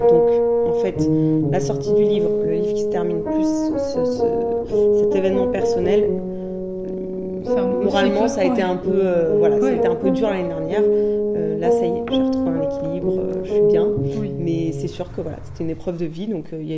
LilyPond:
\new Staff \with { instrumentName = "tuba" } { \time 4/4 \tempo 4 = 129 ais2 dis4 cis4 | gis2. dis'4 | cis'8 b8 ais4 gis4 cis'8 b8 | ais8 gis8 fis2. |
b4 cis'2 fis4 | gis4 ais8 c'8 cis'4 gis4~ | gis4 ais4 c'4 cis'4 | fis4 gis4 cis2 | }